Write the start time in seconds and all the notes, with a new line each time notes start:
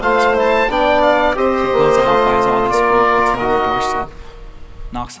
0.00 A3 F4 C5 F5
0.34 E4 A5
0.68 B3 D4 D5 G5
1.01 F5
1.34 C4 G4 C5 D#5
1.72 A#3
2.04 A3 F4
2.69 A#3 A#4 D5
3.38 D#3 F#4 D#5